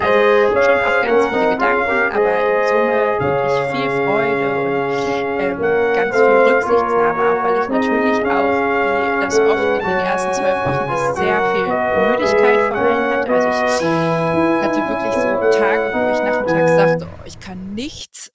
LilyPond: <<
  \new Staff \with { instrumentName = "trumpet" } { \time 4/4 \tempo 4 = 113 dis''4 f''4 fis''4 f''4 | dis''2 f''2~ | f''2~ f''8 fis''4 f''8~ | f''8 cis''2 dis''4 f''8~ |
f''4. fis''4 a''8 gis''4~ | gis''4 fis''4 dis''4 e''4 | fis''4 dis''4 gis''2~ | gis''4 fis''2 gis''4 | }
  \new Staff \with { instrumentName = "horn" } { \time 4/4 c''4 cis''8 c''8 ais'4 gis'8 ais'8 | c''2 cis''4 gis'4~ | gis'2~ gis'8 ais'4 c''8~ | c''8 ais'2 gis'4.~ |
gis'4. a'8 b'8 cis''4.~ | cis''8 b'8 ais'4 b'2 | cis''4 b'2. | cis''2 b'2 | }
  \new Staff \with { instrumentName = "trombone" } { \time 4/4 gis'2 cis'8 dis'8 f'8 g'8 | gis'2. cis'4~ | cis'2.~ cis'8 c'8~ | c'8 f'4 fis'4 dis'4 cis'8~ |
cis'2~ cis'8 fis'4.~ | fis'8 f'8 fis'2 gis'4 | cis'4 fis'4 e'2~ | e'2 dis'4 b4 | }
  \new Staff \with { instrumentName = "tuba" } { \time 4/4 gis4 cis'4 ais8 c'8 cis'4 | gis2 cis2~ | cis4. cis'4 ais4 a8~ | a8 ais2 c'4 cis'8~ |
cis'4. a8 gis8 fis4 cis'8 | cis4 fis4 b8 ais8 gis4 | ais4 b4 e4 e'8 dis'8 | cis'8 b8 a4 b4 e4 | }
>>